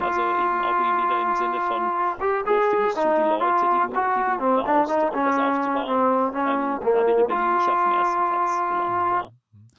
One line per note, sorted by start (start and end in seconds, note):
0.00 2.18 F4
2.20 2.44 G4
2.46 2.94 G#4
2.95 3.40 D#4
3.40 3.88 F4
3.94 4.39 F#4
4.39 4.63 C4
4.66 4.88 D4
4.88 5.12 D#4
5.13 5.86 C#4
5.86 6.32 C4
6.32 6.81 C#4
6.82 7.29 A#3
7.29 9.24 F4